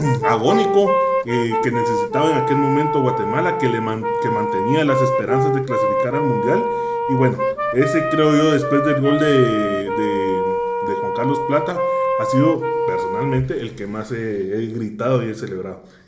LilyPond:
\new Staff \with { instrumentName = "saxophone" } { \time 4/4 \tempo 4 = 143 ais'8 a'8 g'4 c''4 ais'8 a'8 | ais'4 a'2.~ | a'4. ais'2 c''8~ | c''8 g'4 c''4 ais'4.~ |
ais'4. c''8 d''8 dis''4.~ | dis''8 d''4 dis''2 ais'8~ | ais'1 | c''2 ais'2 | }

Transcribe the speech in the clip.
agónico eh, que necesitaba en aquel momento Guatemala, que, le que mantenía las esperanzas de clasificar al Mundial. Y bueno, ese creo yo después del gol de, de, Juan Carlos Plata ha sido personalmente el que más he gritado y he celebrado.